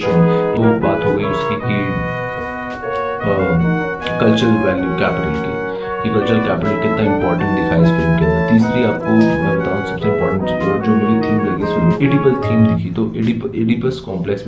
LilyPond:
<<
  \new Staff \with { instrumentName = "trumpet" } { \time 4/4 \tempo 4 = 150 gis'4. ais'8 b'4 cis''4 | dis''2. cis''4 | dis''8 f''8 fis''4 gis''2 | fis''2~ fis''8 cis''4 d''8~ |
d''8 e''4 fis''8 g''8 a''4 gis''8~ | gis''8 a''4 fis''4 gis''4. | fis''4 e''4 dis''4 cis''4 | dis''8 cis''8 c''4 cis''4 dis''4 | }
  \new Staff \with { instrumentName = "horn" } { \time 4/4 dis'2 gis'4 ais'4 | b'2. cis''4 | b'4 ais'4 dis''4 cis''4 | ais'2.~ ais'8 b'8~ |
b'8 a'2 b'4.~ | b'8 cis''4 b'2~ b'8~ | b'8 ais'8 gis'4 fis'8 gis'8 ais'4~ | ais'4 gis'2. | }
  \new Staff \with { instrumentName = "trombone" } { \time 4/4 b4. ais8 gis8 b8 e'4 | fis'1~ | fis'2. f'4 | cis'2~ cis'8 fis'4.~ |
fis'8 e'4 d'8 e'8 fis'4 e'8~ | e'4. dis'4 e'8 dis'8 cis'8~ | cis'4 b8 cis'8 dis'8 f'8 fis'4~ | fis'4 dis'4 cis'2 | }
  \new Staff \with { instrumentName = "tuba" } { \time 4/4 gis4. fis8 e8 dis8 cis4 | b,2 b4 ais4 | b8 cis'8 dis'8 cis'8 b4 cis'4 | fis2.~ fis8 b8~ |
b8 cis'4 d'4 dis'4 e'8~ | e'8 a4 b4 e4. | fis4 gis8 ais8 b4 fis4 | dis4 gis8 fis8 f8 cis8 gis,4 | }
>>